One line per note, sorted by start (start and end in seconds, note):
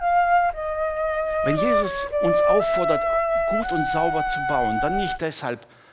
0.00 0.52 F5
0.53 1.57 D#5
1.57 1.82 D5
1.82 2.08 C#5
2.11 2.59 D5
2.59 3.62 E5
3.62 5.17 F#5